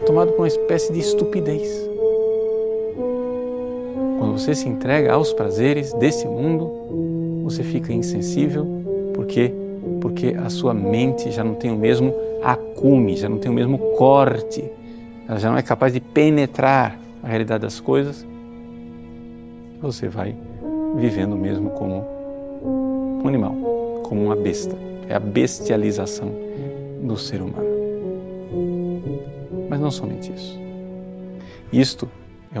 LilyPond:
\new Staff \with { instrumentName = "tuba" } { \time 4/4 \tempo 4 = 61 a4 gis4 a4 b4 | c'4 a4 ais4 e4 | f4 g4 f4 ais4 | a4 g4 a4 ais4~ |
ais1~ | ais4 dis'4 cis'4 c'4 | ais8 gis8 fis4 gis4 cis4 | gis8 fis8 f8 cis8 fis2 | }